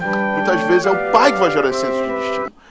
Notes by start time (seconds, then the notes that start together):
0.00 G3 D4 B4 G5
0.44 A3 C#5
0.82 B3 G4 D5 F5
1.67 C4 C5 E5
2.06 B4